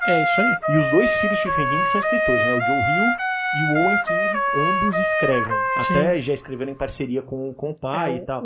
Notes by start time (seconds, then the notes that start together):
0.00 F5
0.62 D#5
1.45 C#5
2.02 D#5
2.59 F5
3.18 F#5
3.74 F5
4.06 D#5
4.33 C#5
4.92 D#5
5.32 C#5
5.49 C5